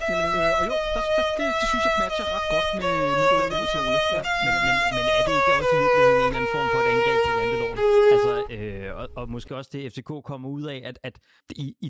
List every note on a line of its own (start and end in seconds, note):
0.00 0.69 E5
0.69 1.39 D#5
1.39 2.09 E5
2.09 2.79 D#5
2.81 3.50 C#5
3.50 4.21 D#5
4.24 4.91 F5
4.91 5.26 D#5
5.26 5.60 C#5
5.60 6.31 B4
6.32 7.73 A#4
7.76 8.46 G#4